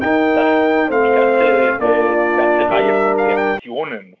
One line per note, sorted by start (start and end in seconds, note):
0.00 0.88 D#4
0.00 0.89 D#4
0.00 0.87 A#4
0.00 0.90 G5
0.87 1.78 A3
0.87 1.79 C4
0.87 1.77 C5
0.87 1.79 F5
1.78 2.68 A#3
1.78 3.58 D4
1.78 2.68 F4
1.78 2.69 D5
2.68 3.59 G3
2.68 3.58 A#4
2.68 3.15 E5
3.17 3.37 F5
3.37 3.59 G5